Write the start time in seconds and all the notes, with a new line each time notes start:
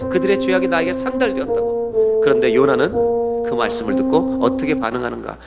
0.00 C4
1.46 A#3
1.91 A3
2.92 A#3
3.87 C4